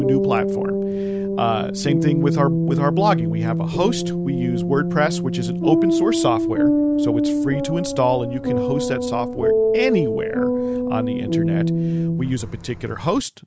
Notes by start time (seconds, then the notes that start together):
0.00 G3
1.84 E3
3.74 F3
5.61 E4
6.54 D4
7.50 C#4
8.44 B3
9.40 A3
10.33 B3
11.27 E3